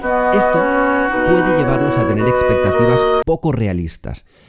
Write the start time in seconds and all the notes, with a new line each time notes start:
0.00 B3 F#4 D#5
0.54 C#4 C#5
1.09 B2 D#4 B4
1.62 E4 C#5
2.15 B3 F#4 B4 D#5
2.70 A#3 D#5